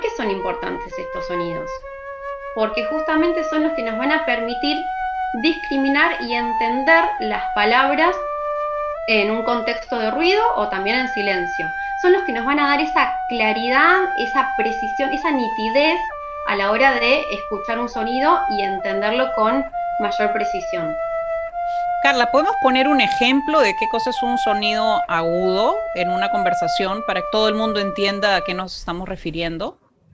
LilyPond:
\new Staff \with { instrumentName = "flute" } { \time 4/4 \tempo 4 = 67 ais'4 c''4 cis''4 dis''4 | e''4 fis''4 gis''4 a''8 gis''8 | fis''4 d''4 e''4 fis''4 | g''2 fis''4 g''4~ |
g''4 a''4 d''2 | g''4 e''4 f''4 e''4 | f''4 g''4 a''4 g''8 f''8 | e''4 f''4 d''2 | }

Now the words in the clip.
qué son importantes estos sonidos? Porque justamente son los que nos van a permitir discriminar y entender las palabras en un contexto de ruido o también en silencio. Son los que nos van a dar esa claridad, esa precisión, esa nitidez a la hora de escuchar un sonido y entenderlo con mayor precisión. Carla, ¿podemos poner un ejemplo de qué cosa es un sonido agudo en una conversación para que todo el mundo entienda a qué nos estamos refiriendo?